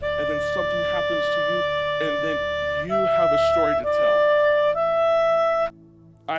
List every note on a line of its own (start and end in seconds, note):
0.01 2.87 D5
2.88 3.83 E5
3.83 4.74 D5
4.74 5.69 E5